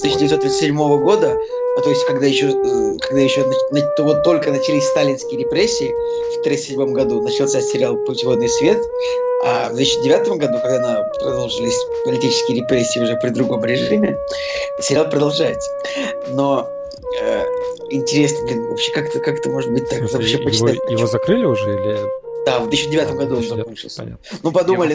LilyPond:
\new Staff \with { instrumentName = "horn" } { \time 4/4 \tempo 4 = 81 g'4 a'4 b'4 g'4 | c''4 d''4 c''4 ais'4~ | ais'4 gis'2 ais'4 | b'4 ais'4 dis''4 cis''8 b'8 |
ais'4 dis''4 cis''2~ | cis''2. b'4 | ais'1 | c''2 ais'2 | }